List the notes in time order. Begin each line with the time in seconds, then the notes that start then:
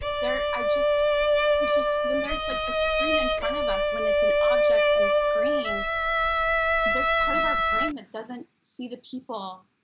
0.01 D5
2.26 D#5
3.41 D5
5.64 E5